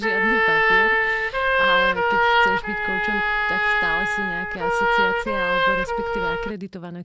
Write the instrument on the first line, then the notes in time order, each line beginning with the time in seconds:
oboe
0.01 A4
1.32 C5
1.95 A#4
2.63 G#4
4.60 A#4
5.25 C5
5.87 A#4